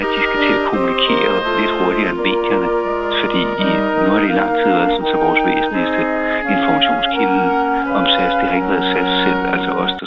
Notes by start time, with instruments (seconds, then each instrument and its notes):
0.00 bassoon D#4, clarinet G4, oboe A#4, flute D#5
0.35 bassoon D4
0.71 bassoon C4, oboe C5
1.06 bassoon A#3
1.43 bassoon A3, clarinet F4
2.15 bassoon A#3, oboe A#4, flute D5
2.84 bassoon G#3
3.56 bassoon G3, clarinet D#4, flute D#5
3.92 bassoon D#3
4.27 bassoon A#3, flute F5
4.61 clarinet D4
4.99 bassoon D#3, clarinet D#4, flute G5
5.71 bassoon C4, oboe G#4, flute D#5
6.41 clarinet C#4, bassoon C#4, flute F5
7.13 bassoon A#3, oboe A#4, flute F#5
7.83 bassoon C#3, oboe B4, flute F5
8.54 bassoon F#3, oboe A#4, flute F#5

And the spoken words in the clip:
at de skal til at kommunikere lidt hurtigere end medierne. Fordi i, nu har det i lang tid været sådan, så vores væsentligste informationskilde om SAS, det har ikke været SAS selv, altså os, der